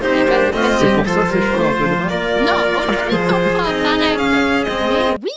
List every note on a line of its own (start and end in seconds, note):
0.00 0.26 C4
0.00 0.27 D#4
0.00 0.54 G4
0.00 0.52 C5
0.26 0.51 A#3
0.26 0.52 D4
0.52 0.79 A3
0.52 1.04 C4
0.52 0.79 F4
0.52 1.04 D#5
0.79 1.05 G3
0.79 1.05 G4
1.05 1.28 F3
1.05 3.64 F4
1.05 1.31 A4
1.05 2.08 C5
1.28 1.53 G3
1.28 1.57 A#4
1.57 1.82 A3
1.57 2.09 C5
1.83 2.09 F3
2.08 3.12 A#3
2.08 3.12 A#4
2.08 3.09 D5
3.09 3.63 F3
3.09 5.16 G#4
3.09 3.61 C5
3.64 4.16 C4
3.64 4.14 D#4
3.64 4.15 D#5
4.14 4.66 C#4
4.14 4.63 F5
4.63 5.16 G#3
4.63 5.16 C4
4.63 5.15 D#5